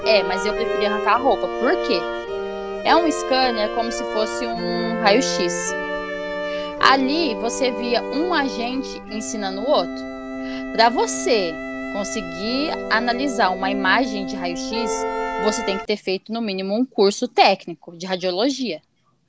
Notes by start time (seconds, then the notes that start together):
0.00 G3 G4 A#4 D#5
0.55 G#3 C5
1.12 A#3 F4 A#4 D5
2.24 G3 G4 D#5
2.83 A3 F4 C5
3.40 A#3 D5
3.96 A#4
4.52 F3 A4 C5
5.65 F#3 D4 D5
6.77 G3 G4 B4
9.07 C4 E5
12.46 G3 B3
13.59 C4
14.70 A3 A4 F5